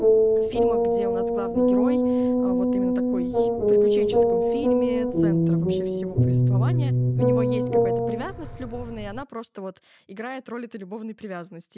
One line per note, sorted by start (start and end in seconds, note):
0.00 0.51 A3
0.55 1.54 A#3
1.54 3.33 B3
3.33 3.59 A#3
3.59 4.10 G#3
4.12 4.62 A#3
4.62 5.13 B3
5.13 5.63 E3
5.63 6.15 F#3
6.16 7.18 B2
7.19 7.70 B3
7.71 8.22 A#3